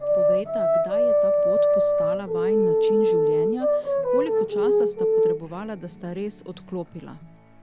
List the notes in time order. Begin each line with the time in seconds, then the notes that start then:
0.00 D5
0.45 E5
0.89 D5
2.26 A4
3.60 D5
3.84 C#5
4.04 B4
4.26 A4
4.48 G#4
4.96 A4